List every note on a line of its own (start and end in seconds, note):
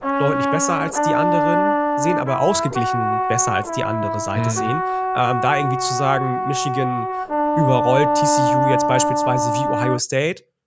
0.02 0.93 C#4
0.94 2.26 D4
2.26 2.71 E4
2.74 3.65 F#4
3.65 4.55 E4
4.55 7.28 F#4
7.28 9.99 D4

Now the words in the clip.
deutlich besser als die anderen sehen, aber ausgeglichen besser als die andere Seite mhm. sehen. Ähm, da irgendwie zu sagen, Michigan überrollt TCU jetzt beispielsweise wie Ohio State